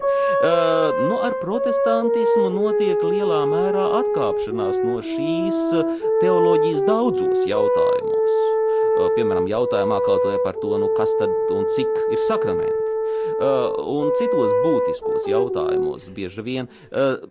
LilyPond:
\new Staff \with { instrumentName = "horn" } { \time 4/4 \tempo 4 = 120 cis''4 c''2 cis''4 | ais'4 gis'2.~ | gis'4 fis'4 e'2 | a'4. g'8 fis'4 b'4 |
a'2. b'4~ | b'4 a'2.~ | a'1 | b'2 a'8 g'8 fis'4 | }